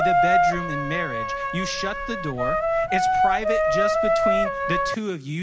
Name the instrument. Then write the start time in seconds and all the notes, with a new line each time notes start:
flute
0.00 F5
0.51 C#5
2.36 D#5
2.60 E5
2.87 F#5
3.42 D#5
3.94 E5
4.44 C#5